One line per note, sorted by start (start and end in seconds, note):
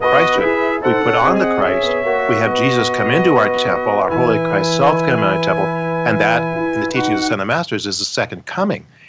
0.00 0.40 B3
0.00 0.42 F#4
0.00 0.82 B4
0.00 0.39 D#5
0.39 0.81 E4
0.39 0.82 G#4
0.39 0.80 E5
0.81 1.01 D#4
0.81 1.22 A4
0.81 1.02 C5
0.81 1.34 F#5
1.02 1.22 C#4
1.02 1.25 C#5
1.23 1.64 C4
1.23 2.04 G#4
1.23 1.63 D#5
1.35 1.42 G#5
1.42 1.63 F#5
1.63 1.82 C#4
1.63 2.45 C#5
1.63 2.43 E5
1.82 2.03 B3
2.03 2.43 A#3
2.03 4.07 F#4
2.43 4.06 B3
2.43 7.33 B4
2.43 4.07 D#5
4.07 6.54 E3
4.07 6.92 E4
4.07 6.94 G#5
6.55 6.93 E4
6.93 7.33 D#4
6.93 7.33 F#4
6.93 7.33 F#5